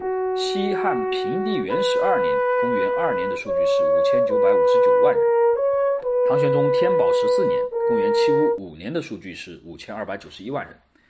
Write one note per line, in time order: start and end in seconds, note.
0.00 1.68 F#4
1.68 3.40 B4
3.45 4.29 C#5
4.29 5.14 B4
5.14 5.56 A#4
5.56 5.98 C#5
6.02 7.71 B4
7.71 8.57 A#4